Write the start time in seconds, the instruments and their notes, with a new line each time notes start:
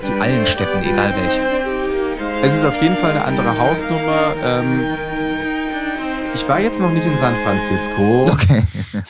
0.00 cello G3, viola D4, violin B4 G5
0.28 cello A3, violin C5
0.55 cello B3, viola G4, violin D5
0.82 cello G3, viola F4, violin B4
1.08 cello C4, viola D#4, violin C5
1.49 viola D4
1.64 viola D#4, violin G4
1.89 cello A#3
2.17 cello G#3, violin C5 F5
2.69 cello A#3, viola D4, violin A#4
3.00 cello G#3
3.26 cello G3, viola D#4, violin G5
3.51 cello D#3
3.80 cello A#3, violin F5
4.08 viola D4
4.33 cello D#3, viola D#4, violin G5
5.42 cello D#4
5.72 cello D4
5.97 cello C4, violin C5
6.26 cello A#3
6.50 cello G#3
6.79 violin G#5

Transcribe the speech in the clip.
zu allen Städten, egal welche? Es ist auf jeden Fall eine andere Hausnummer. Ähm, ich war jetzt noch nicht in San Francisco. Okay.